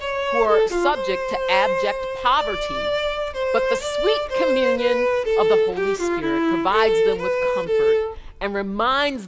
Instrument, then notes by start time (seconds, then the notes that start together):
violin
0.00 C#5
0.47 A4
0.70 F4
0.93 C5
2.37 D5
3.33 C5
3.81 D5
4.29 C5
4.77 B4
5.25 A4
5.76 G4
5.99 F4
6.22 E4
6.72 A4
7.18 B4
7.66 A4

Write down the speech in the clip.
who are subject to abject poverty. But the sweet communion of the Holy Spirit provides them with comfort and reminds